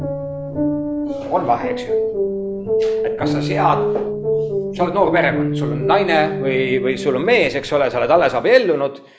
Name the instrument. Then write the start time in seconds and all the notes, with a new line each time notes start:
tuba
0.00 C#4
0.55 D4
1.06 C#4
1.61 B3
1.87 A3
2.13 G3
2.66 A3
3.20 D3
3.71 G#3
4.22 A3
4.49 G3
4.78 F#3
5.03 E3
5.30 D3
5.79 G3